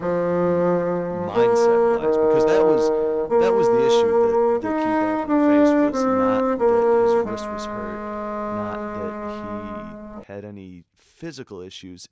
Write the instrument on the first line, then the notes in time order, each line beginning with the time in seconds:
bassoon
0.00 F3
1.33 A#3
2.00 D#3
3.28 A#3
4.62 D#4
5.27 D4
5.92 C4
6.58 A#3
7.24 G#3